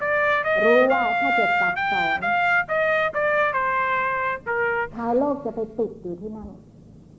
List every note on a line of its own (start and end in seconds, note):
0.00 0.43 D5
0.43 0.88 D#5
0.89 1.75 F5
1.75 2.20 G5
2.21 2.65 F5
2.68 3.12 D#5
3.14 3.53 D5
3.53 4.41 C5
4.46 4.90 A#4